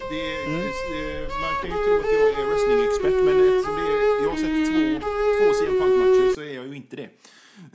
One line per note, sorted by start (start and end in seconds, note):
0.00 1.29 C5
1.29 1.62 C#5
1.70 2.03 G#4
2.03 2.33 A4
2.33 2.99 G#4
2.99 3.63 F#4
3.63 4.30 G#4
4.31 4.98 D#4
5.02 5.66 G#4
5.66 6.33 F#4